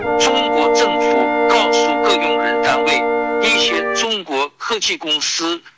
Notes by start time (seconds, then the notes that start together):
0.00 A#3 D4 A#4 F5
3.66 G4 D5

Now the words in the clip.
中国政府告诉各用人单位，一些中国科技公司